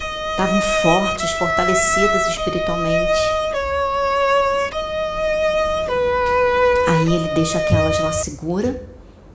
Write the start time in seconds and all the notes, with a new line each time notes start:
0.00 D#5
1.18 E5
2.36 D#5
3.53 C#5
4.72 D#5
5.88 B4
7.07 D#5